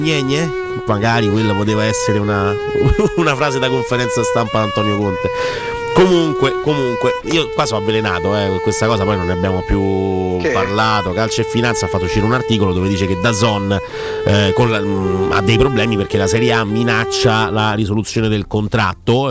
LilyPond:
\new Staff \with { instrumentName = "violin" } { \time 4/4 \tempo 4 = 108 fis'2 gis'8 ais'8 b'4 | gis'2 ais'4 b'4 | cis''4 b'4 ais'4 fis'4 | b'4 a'2.~ |
a'2. b'4 | a'2. b'4~ | b'4 a'2 g'4~ | g'4 a'4 g'2 | }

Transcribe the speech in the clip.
gne gne? Magari quella poteva essere una, una frase da conferenza stampa di Antonio Conte. Comunque, comunque, io qua sono avvelenato, eh, questa cosa poi non ne abbiamo più Che? parlato. Calcio e Finanza ha fatto uscire un articolo dove dice che Dazon eh, la- mh, ha dei problemi perché la Serie A minaccia la risoluzione del contratto.